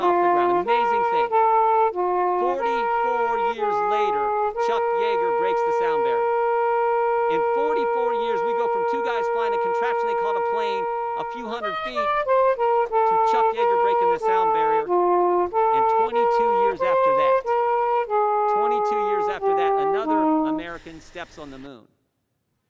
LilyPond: \new Staff \with { instrumentName = "saxophone" } { \time 4/4 \tempo 4 = 93 f'4 ais'4 a'4 f'4 | ais'4. gis'4. ais'4~ | ais'1~ | ais'1~ |
ais'2 dis''8 d''8 c''8 ais'8 | a'4 ais'4 a'4 f'4 | a'4 ais'4 c''4 ais'4 | gis'2 g'4 dis'4 | }